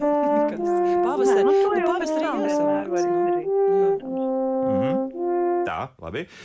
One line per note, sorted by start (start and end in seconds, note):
0.00 0.56 D4
0.57 1.14 F4
1.14 1.70 G4
1.70 1.99 F4
2.00 2.29 D#4
2.31 2.86 D4
2.86 3.42 F4
3.42 3.99 G4
4.00 5.13 C4
5.13 5.69 F4